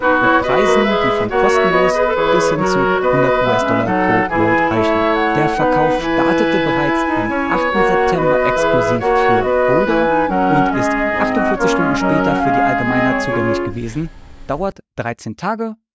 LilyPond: <<
  \new Staff \with { instrumentName = "flute" } { \time 4/4 \tempo 4 = 140 b'8 cis''8 dis''4 e''4 fis''8 e''8 | dis''4 cis''2 dis''4 | e''4 fis''4 gis''4 e''4 | fis''2 gis''2~ |
gis''2 fis''4 dis''4 | e''4 fis''4 dis''4 gis''4 | fis''4 dis''2 cis''4 | dis''8 f''16 fis''16 f''4 dis''8 cis''4. | }
  \new Staff \with { instrumentName = "oboe" } { \time 4/4 fis'4 b'2 cis''4~ | cis''8 b'4. ais'4 b'4~ | b'4 a'4 gis'4 cis''4~ | cis''4 b'2.~ |
b'4 cis''2 b'4~ | b'4 cis''4 b'2 | ais'4 gis'4. fis'8 f'4 | ais'4 gis'2. | }
  \new Staff \with { instrumentName = "clarinet" } { \time 4/4 dis'8 e'8 fis'4 gis'4 fis'4~ | fis'8 gis'16 a'16 gis'4 fis'2 | b8 cis'8 dis'4 e'2~ | e'4 dis'4 e'2~ |
e'2 fis'2 | gis'4 fis'2 e'8 dis'8 | cis'2 c'4 cis'4~ | cis'2 c'4 f'4 | }
  \new Staff \with { instrumentName = "bassoon" } { \time 4/4 b4. ais8 gis4 ais4 | b4 e4 fis4 b4 | gis4 fis4 e4 a4~ | a4 b4 e2 |
e'8 dis'8 cis'8 b8 ais4 b4 | e4 ais4 b4 e4 | fis4 gis4 gis,4 ais8 gis8 | fis4 gis2 cis4 | }
>>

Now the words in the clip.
mit Preisen, die von kostenlos bis hin zu 100 US-Dollar pro Volt reichen. Der Verkauf startete bereits am 8. September exklusiv für Holder und ist 48 Stunden später für die Allgemeinheit zugänglich gewesen, dauert 13 Tage